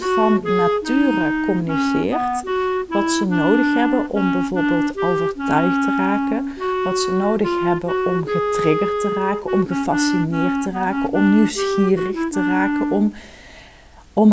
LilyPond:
\new Staff \with { instrumentName = "clarinet" } { \time 4/4 \tempo 4 = 146 fis'4 gis'4 dis'2 | cis'4 b4 fis'4 e'4 | d'2 cis'4 d'4 | g'4 cis'2. |
fis'2 f'4 fis'4 | gis'2. fis'8 cis'8 | d'4 cis'4 b8 cis'8 d'4 | g'4 fis'8 e'8 d'2 | }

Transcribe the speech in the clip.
van nature communiceert, wat ze nodig hebben om bijvoorbeeld overtuigd te raken, wat ze nodig hebben om getriggerd te raken, om gefascineerd te raken, om nieuwsgierig te raken, om, om